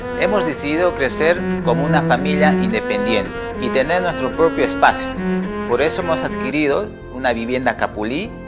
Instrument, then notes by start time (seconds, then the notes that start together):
cello
0.00 B3
0.52 A#3
1.08 G#3
1.37 F#3
1.62 E3
2.18 F#3
2.70 B3
3.27 A#3
3.54 G#3
3.82 A#3
4.10 C4
4.33 C#4
4.89 C4
5.16 F#3
5.44 G#3
5.72 A#3
6.02 C4
6.27 G#3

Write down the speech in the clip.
hemos decidido crecer como una familia independiente y tener nuestro propio espacio. Por eso hemos adquirido una vivienda Capulí